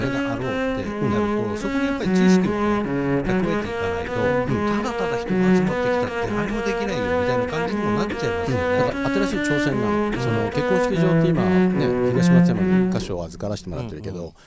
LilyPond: \new Staff \with { instrumentName = "cello" } { \time 4/4 \tempo 4 = 148 cis'4 c'4 gis2 | cis'4 fis4 gis4 cis4 | fis8 gis8 ais4 b4 gis4 | ais4 fis4 b4 ais8 gis8 |
ais4 b4. ais8 gis4 | ais4 b4 cis'4 d'4 | gis4 ais4 b4 e4 | fis4 b,4 f4 fis4 | }